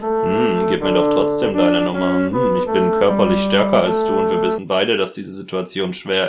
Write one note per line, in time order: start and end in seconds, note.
0.00 0.76 A3
0.79 1.52 D3
1.52 1.90 D4
1.92 2.30 C#4
2.31 2.65 B3
2.65 3.03 A3
3.08 3.83 G3
3.83 4.58 A3